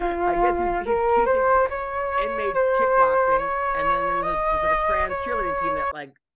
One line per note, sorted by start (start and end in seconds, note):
0.00 0.84 F4
0.85 1.25 A#4
1.25 1.67 C5
1.69 2.54 C#5
2.54 3.38 C5
3.38 4.22 C#5
4.22 5.07 D#5
5.08 5.92 C#5